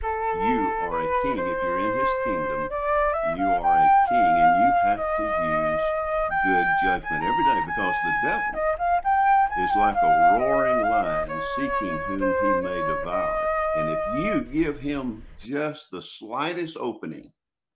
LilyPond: \new Staff \with { instrumentName = "flute" } { \time 4/4 \tempo 4 = 133 a'2 b'4 c''4~ | c''2 d''4 e''8 f''8 | g''4 f''2 dis''4~ | dis''2 g''4. gis''8 |
ais''4 gis''2 dis''8 f''8 | g''4 gis''8 g''8 f''4 dis''4 | f''8 dis''8 cis''2 c''4 | cis''4 dis''2. | }